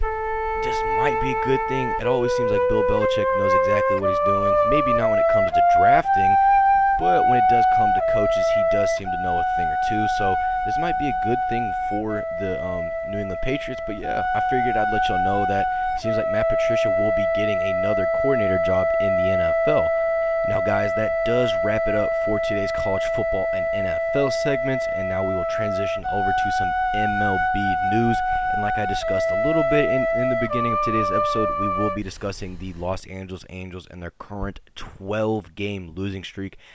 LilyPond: \new Staff \with { instrumentName = "flute" } { \time 4/4 \tempo 4 = 60 a'2 b'4 c''4 | d''4 e''8 f''8 g''4 fis''4 | e''4 fis''2. | e''2 fis''2 |
e''1~ | e''1~ | e''2 fis''2~ | fis''4 e''4. d''4. | }